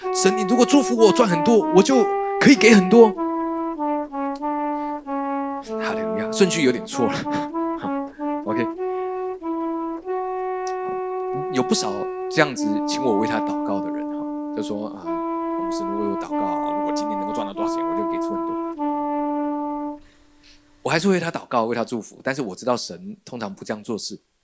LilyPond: \new Staff \with { instrumentName = "saxophone" } { \time 4/4 \tempo 4 = 96 fis'4. e'8 d'8 dis'8 g'4 | fis'4 e'4 d'8 cis'8 d'4 | cis'4 a2 cis'8 d'8 | e'8 cis'8 d'8 e'8 fis'4 e'4 |
fis'1 | d'1 | e'2 d'2 | e'2 d'2 | }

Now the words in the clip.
神你如果祝福我赚很多，我就可以给很多。哈利路亚，顺序有点错了。好，OK，有不少这样子请我为他祷告的人，哈，就说啊，我们神为我祷告，如果今年能够赚到多少钱，我就给出很多。我还是为他祷告，为他祝福，但是我知道神通常不这样做事。